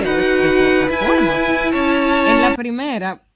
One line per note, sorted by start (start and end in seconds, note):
0.00 0.88 D#4
0.00 0.85 F#4
0.00 1.71 B4
0.00 0.88 F#5
0.88 2.56 E4
0.88 1.73 E4
0.88 1.71 G#5
1.71 2.56 C#4
1.71 2.55 C#5
1.71 2.56 A5